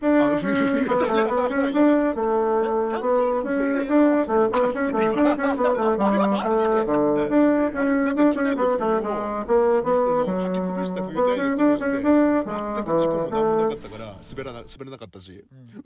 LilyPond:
\new Staff \with { instrumentName = "bassoon" } { \time 4/4 \tempo 4 = 140 d'4 cis'4 b8 a8 b8 cis'8 | d'4 a2 b4 | cis'4 d'4 a8 b8 cis'8 a8 | d'8 cis'8 b8 a8 g4 a4 |
d4 d'4 cis'4 d'8 cis'8 | b8 a8 gis4 ais4 b4 | fis2 b8 cis'8 d'8 cis'8 | d'4 gis4 e4 a4 | }